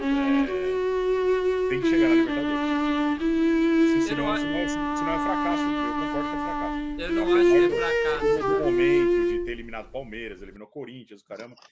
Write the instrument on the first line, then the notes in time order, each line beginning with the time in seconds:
viola
0.00 C#4
0.47 F#4
1.82 E4
2.27 D4
3.20 E4
4.08 D4
7.08 E4
7.25 F4
7.71 A#4
8.19 A4
8.40 G4
8.62 F4